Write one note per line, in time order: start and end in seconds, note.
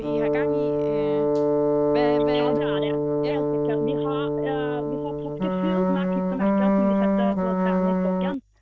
0.00 5.39 D3
5.39 6.37 F#3
6.38 7.35 G3
7.35 8.33 F#3